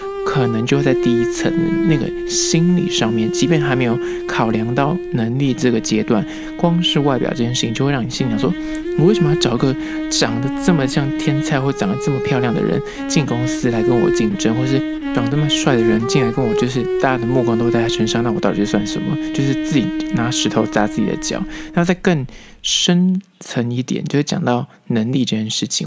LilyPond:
\new Staff \with { instrumentName = "viola" } { \time 4/4 \tempo 4 = 88 g'4 f'4 e'4 f'4~ | f'1 | dis'1 | cis'8 dis'8 f'4 dis'4 cis'4 |
dis'4 gis'2 cis'8 dis'8 | f'4 dis'4 cis'8 dis'8 f'8 g'8 | gis'8 fis'8 f'2 dis'4~ | dis'1 | }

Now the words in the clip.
可能就会在第一层的那个心理上面，即便还没有考量到能力这个阶段，光是外表这件事情，就会让你心想说：我为什么要找个长得这么像天菜，或长得这么漂亮的人进公司来跟我竞争，或是？长这么帅的人进来跟我，就是大家的目光都在他身上，那我到底算什么？就是自己拿石头砸自己的脚。然后再更深层一点，就是讲到能力这件事情。